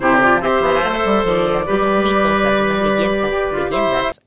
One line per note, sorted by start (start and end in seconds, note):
0.00 0.41 C3
0.00 0.21 E4
0.00 0.42 G4
0.00 0.20 C5
0.20 0.41 F4
0.20 0.41 D5
0.41 0.61 C4
0.41 0.83 G4
0.41 1.65 C5
0.41 1.25 E5
0.61 0.82 B3
0.82 1.03 A3
0.82 1.66 A4
1.05 1.23 G3
1.23 1.64 F3
1.23 3.72 D5
1.65 3.29 G3
1.65 4.12 G4
1.65 3.70 B4
3.29 3.50 G4
3.52 3.71 F4
3.70 4.12 E4
3.70 4.12 C5
3.70 4.12 E5